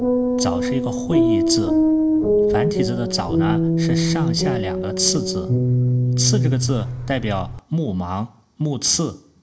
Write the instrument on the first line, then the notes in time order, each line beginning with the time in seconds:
tuba
0.00 B3
1.11 E4
1.66 D#4
2.22 G#3
2.73 F#3
3.28 E3
4.39 F#3
5.48 B2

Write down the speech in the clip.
，“枣”是一个会意字，繁体字的“枣”呢是上下两个刺字，“刺”这个字代表木芒、木刺。